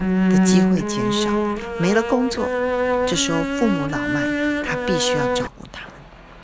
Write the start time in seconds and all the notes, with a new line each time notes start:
0.00 F#3
0.79 G#3
1.57 A#3
2.36 B3
3.13 C#4
3.90 D4
4.65 B3